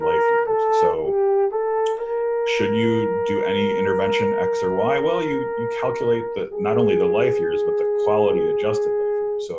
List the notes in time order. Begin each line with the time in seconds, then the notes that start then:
0.00 A#4
0.46 A4
1.03 G4
1.50 A4
1.98 A#4
6.51 G#4